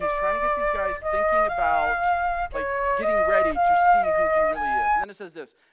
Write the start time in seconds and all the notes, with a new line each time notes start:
0.00 D5
1.01 D#5
1.48 F5
2.52 C#5
3.02 D#5
3.54 F5
4.03 D#5
4.54 G#5